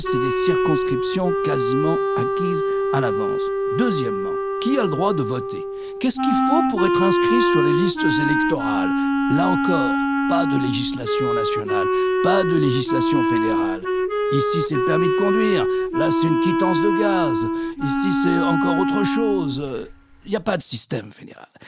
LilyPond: \new Staff \with { instrumentName = "clarinet" } { \time 4/4 \tempo 4 = 98 fis'2 g'2~ | g'1~ | g'2 c'4 f'4~ | f'4 dis'4 cis'2~ |
cis'2 gis'4 fis'4~ | fis'4 e'4. fis'8 gis'4 | fis'2 e'2~ | e'4 cis'2. | }